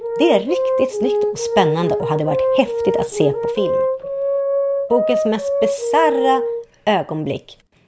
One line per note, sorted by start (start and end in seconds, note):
0.00 0.44 A#4
0.46 0.90 C5
0.90 1.34 G#4
1.35 1.78 A#4
1.78 2.00 G#4
2.00 2.22 A#4
2.24 2.65 C5
2.65 3.09 A#4
3.12 3.33 G#4
3.33 3.54 A#4
3.54 3.99 C5
4.00 4.89 C#5
4.89 5.33 D#5
5.35 5.78 C#5
5.78 6.67 A#4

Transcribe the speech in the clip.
Det är riktigt snyggt och spännande och hade varit häftigt att se på film. Bokens mest bizarra ögonblick